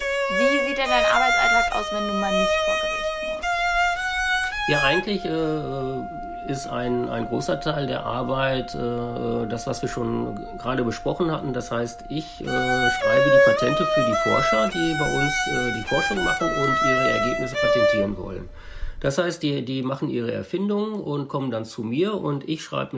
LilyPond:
\new Staff \with { instrumentName = "violin" } { \time 4/4 \tempo 4 = 106 cis''4. dis''8 f''4 dis''4~ | dis''2 f''4 fis''4 | gis''4 f''2.~ | f''1~ |
f''1~ | f''2 fis''4 cis''4 | dis''4 e''4 fis''2 | g''8 fis''8 e''2 d''4 | }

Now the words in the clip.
Wie sieht denn dein Arbeitsalltag aus, wenn du mal nicht vor Gericht musst? Ja, eigentlich äh, ist ein, ein großer Teil der Arbeit äh, das, was wir schon gerade besprochen hatten. Das heißt, ich äh, schreibe die Patente für die Forscher, die bei uns äh, die Forschung machen und ihre Ergebnisse patentieren wollen. Das heißt, die, die machen ihre Erfindungen und kommen dann zu mir und ich schreibe